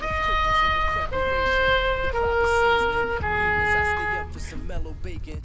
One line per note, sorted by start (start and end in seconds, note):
0.00 1.07 D#5
1.11 2.13 C5
2.13 3.20 A#4
3.21 4.29 G#4